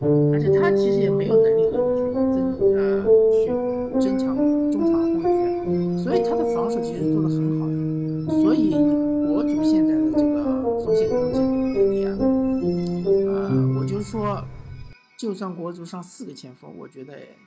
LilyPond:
\new Staff \with { instrumentName = "tuba" } { \time 4/4 \tempo 4 = 138 d4 g2 a4 | b4 c'4 g4 a4 | b4 c'4 d'4 e'4 | f'4 f4 ais2 |
dis2. dis'4 | d'2 dis'4~ dis'16 d'8. | c'8 ais8 a8 b8 c'4 g4 | c'4 f4 g4 c4 | }